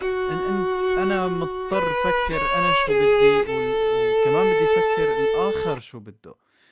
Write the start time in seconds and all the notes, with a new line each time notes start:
0.01 F#4
1.73 B4
2.32 C#5
2.87 G#4
3.46 A4